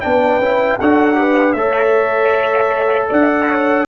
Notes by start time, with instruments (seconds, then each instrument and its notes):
0.00 tuba B3, trombone D4, horn B4, trumpet G5
0.38 tuba C#4, trombone E4
0.79 tuba D4, trombone F#4, horn A4, trumpet F#5
1.14 trombone G4, horn B4
1.52 tuba A3, trombone A4, horn C#5, trumpet E5
3.08 tuba D4, horn D5, trumpet F#5
3.48 horn C#5